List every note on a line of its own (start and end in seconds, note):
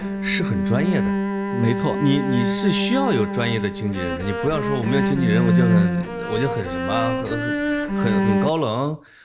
0.00 3.94 G3
3.94 4.20 C4
4.20 4.50 A#3
4.52 4.82 G#3
4.85 5.15 G3
5.15 6.04 F3
6.04 6.64 A#3
6.64 7.25 C4
7.28 7.88 D4
7.88 8.48 G3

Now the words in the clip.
是很专业的，没错，你你是需要有专业的经纪人的，你不要说我没有经纪人，我就很我就很什么啊很很很很高冷，